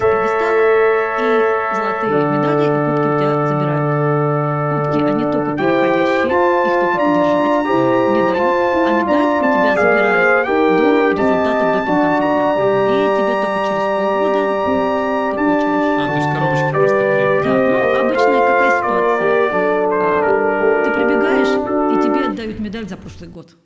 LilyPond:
<<
  \new Staff \with { instrumentName = "trumpet" } { \time 4/4 \tempo 4 = 86 e''2. fis''4~ | fis''1 | g''4 a''4 ais''2 | a''4 ais''8 a''8 f''4 g''4 |
a''4. ais''2~ ais''8~ | ais''2 a''2 | d''4 dis''4 f''4 d''4~ | d''8 c''8 ais'2 a'4 | }
  \new Staff \with { instrumentName = "horn" } { \time 4/4 cis''2. d''4~ | d''1 | c''2 d''4 c''4~ | c''4 d''4. c''8 ais'4 |
dis''4 d''2.~ | d''2.~ d''8 c''8 | b'4 c''2 ais'4 | a'4. g'16 fis'16 g'4 fis'4 | }
  \new Staff \with { instrumentName = "trombone" } { \time 4/4 a'1~ | a'1 | g'4 f'2 g'4 | f'2 gis'4 g'4~ |
g'4 fis'4 g'2~ | g'2. fis'4 | g'2 f'4. g'8 | d'1 | }
  \new Staff \with { instrumentName = "tuba" } { \time 4/4 a2. d4~ | d2. d'4 | e'4 f'4 d'4 e'4 | f'8 e'8 d'8 c'8 ais4 dis'8 d'8 |
c'4 d'4 g2~ | g4 c'4 d'4 d4 | g4 c'8 ais8 a4 ais4 | fis4 g8 a8 ais8 c'8 d'4 | }
>>